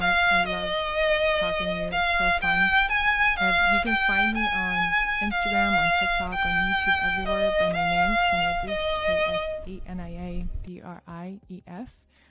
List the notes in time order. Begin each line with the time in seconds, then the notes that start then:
0.00 F5
0.45 D#5
1.91 F5
2.41 G5
2.89 G#5
3.36 F5
3.86 G5
4.34 G#5
5.30 F5
6.31 G5
7.25 D#5
7.73 F5
8.67 D#5